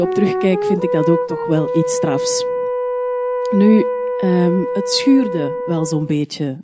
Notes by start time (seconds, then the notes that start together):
0.00 F#4
0.51 G#4
0.78 B4
1.29 A#4
1.54 B4